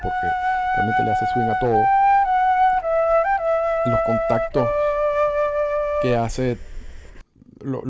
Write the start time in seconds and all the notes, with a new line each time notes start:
0.00 F#5
1.69 G5
2.24 F#5
2.81 E5
3.23 G5
3.37 E5
4.53 D5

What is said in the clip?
porque realmente le hace swing a todo. Los contactos que hace lo,